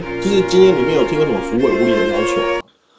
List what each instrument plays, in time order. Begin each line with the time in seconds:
0.00 cello A#2, viola C#4, violin F4 A#4
1.08 cello A#3
1.58 cello A3, viola F4, violin C5
2.08 cello A#3, violin C#5
2.41 violin A#4